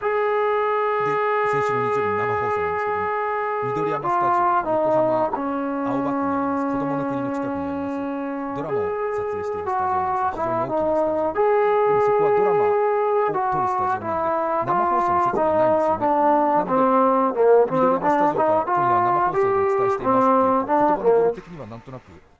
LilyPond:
\new Staff \with { instrumentName = "trombone" } { \time 4/4 \tempo 4 = 90 gis'1~ | gis'2 f'4 dis'4 | cis'1~ | cis'4 gis'4. fis'4 e'8 |
dis'4 gis'2. | fis'4 e'4 f'4 dis'4 | d'4 c'4 ais8 c'8 d'8 dis'8 | f'4 g'4 c'4 d'8 ais8 | }